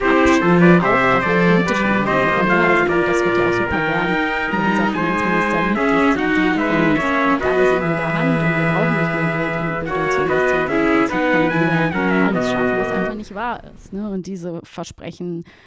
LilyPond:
<<
  \new Staff \with { instrumentName = "trumpet" } { \time 4/4 \tempo 4 = 146 c''4. d''8 e''4 d''4~ | d''4 dis''4 f''4 d''4~ | d''4 g''2 ais''4 | gis''2 e''4 fis''4 |
e''2 dis''4 e''4~ | e''1 | fis''4 dis''4 e''4 fis''4 | gis''4 fis''8 e''8 dis''2 | }
  \new Staff \with { instrumentName = "trumpet" } { \time 4/4 g'4 a'8 b'8 c''2 | b'4 c''2 ais'4~ | ais'1 | c''2 gis'4 fis'4 |
b'4 cis''4 b'2~ | b'1 | cis''4 b'4 gis'4 b'4~ | b'4 ais'4 fis'2 | }
  \new Staff \with { instrumentName = "viola" } { \time 4/4 e'4 f'4 g'4 a'4 | g'2 f'2~ | f'4 dis'2.~ | dis'2 cis'4 dis'4~ |
dis'4 cis'4 fis'4 gis'4~ | gis'1 | fis'2 e'4 dis'4 | e'8 dis'8 cis'4 b4 ais4 | }
  \new Staff \with { instrumentName = "cello" } { \time 4/4 c'4 f4 c4 f4 | g4 c'8 ais8 a4 ais4 | ais,4 dis4 dis'4 g4 | gis2 cis'4 dis'4 |
gis4 ais4 b4 e4~ | e1 | ais4 b4 cis'4 b4 | e4 fis4 b,2 | }
>>